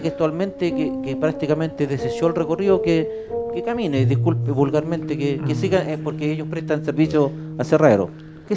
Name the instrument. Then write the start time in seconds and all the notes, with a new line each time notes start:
tuba
0.00 C#4
0.68 C4
1.30 C#4
1.98 A#3
2.62 A3
3.28 A#3
3.95 A#2
4.57 D#3